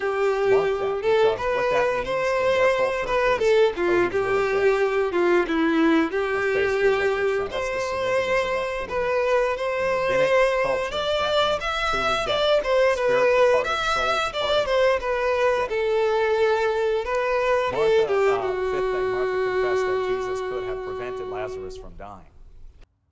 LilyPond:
\new Staff \with { instrumentName = "violin" } { \time 4/4 \tempo 4 = 88 g'4. a'8 b'4 c''4~ | c''8 b'8 a'8 f'8 g'4. f'8 | e'4 g'2 c''4~ | c''4 b'4 c''2 |
d''4 e''4 d''8 c''8 b'4 | e''4 d''8 c''8 b'4 a'4~ | a'4 b'4 a'8 g'8 fis'4~ | fis'1 | }